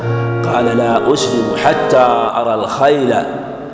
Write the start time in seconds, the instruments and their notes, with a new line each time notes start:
0.00 tuba A#2, trombone C#4, horn F4, clarinet A#4
0.58 tuba A#3
0.90 tuba G#3
1.14 tuba G3, horn A#4, clarinet D#5
1.72 tuba G#3, trombone C4
2.05 horn G#4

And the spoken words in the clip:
قال لا أسلم حتى أرى الخيل